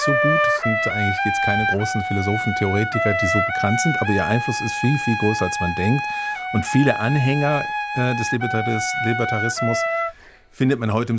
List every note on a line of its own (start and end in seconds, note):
0.00 0.58 D5
0.62 0.89 E5
0.89 1.17 F#5
1.17 1.75 G5
1.79 2.92 F#5
2.92 3.49 E5
3.49 4.05 F#5
4.05 6.35 G#5
6.35 6.64 F#5
6.65 8.38 G#5
8.40 9.55 F#5
9.56 10.14 E5